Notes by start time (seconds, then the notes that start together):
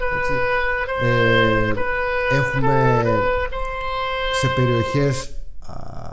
0.00 B4
0.87 C5
1.75 B4
2.62 A4
3.04 B4
3.51 C5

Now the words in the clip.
Έτσι. Ε, έχουμε σε περιοχές α,